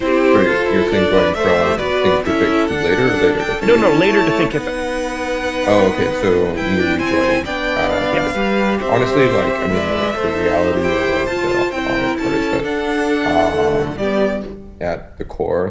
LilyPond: <<
  \new Staff \with { instrumentName = "violin" } { \time 4/4 \tempo 4 = 133 c''2 d''4 e''4 | d''4 e''4 fis''4. g''8 | a''2 fis''2~ | fis''2~ fis''8 g''4 gis''8~ |
gis''8 g''4 f''2 e''8~ | e''1 | g''4 a''4 g''4 a''4 | fis''2. d''4 | }
  \new Staff \with { instrumentName = "violin" } { \time 4/4 g'4 a'4. b'8 c''4 | b'4 a'2.~ | a'4 cis''4 b'2~ | b'2.~ b'8 c''8~ |
c''8 d''2 b'4 c''8~ | c''4. d''4 c''4.~ | c''2~ c''8 ais'8 a'4~ | a'2. g'4 | }
  \new Staff \with { instrumentName = "viola" } { \time 4/4 e'4 f'2 a'8 g'8 | fis'4 e'4 d'2 | e'2 dis'2~ | dis'2~ dis'8 e'4.~ |
e'8 d'2 g'4.~ | g'4. b'4 a'4 g'8~ | g'4 f'4 e'2 | d'2 a4 b4 | }
  \new Staff \with { instrumentName = "cello" } { \time 4/4 c'4 f'8 e'8 d'4 a4 | b4 cis'4 d'2 | cis'4 a4 b2~ | b2~ b8 e'8 d'8 c'8~ |
c'8 b2 g4 c'8~ | c'4. gis4 a8 dis'4 | e'4 f'4 c'4 cis'4 | d'2 d4 g4 | }
>>